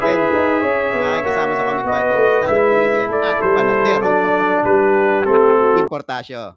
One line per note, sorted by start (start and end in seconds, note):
0.00 0.32 E4
0.00 1.23 G#4
0.00 0.60 B4
0.00 1.84 E5
0.34 0.62 D#4
0.60 0.93 C#4
0.60 1.84 C#5
0.93 1.23 B3
1.23 1.83 A#3
1.23 2.45 F#4
1.83 2.14 B3
1.83 3.07 B4
1.83 2.47 D#5
2.14 2.45 A3
2.45 3.07 G#3
2.45 4.00 E4
2.45 3.09 E5
3.07 3.38 A3
3.07 4.62 A4
3.07 3.41 D5
3.41 4.01 G3
3.41 4.01 C5
4.01 4.63 F#3
4.01 5.24 D4
4.01 4.63 D5
4.63 5.25 G3
4.63 5.58 G4
4.63 5.25 B4
5.24 5.88 A3
5.24 5.86 C4
5.24 5.87 A4
5.58 5.88 F#4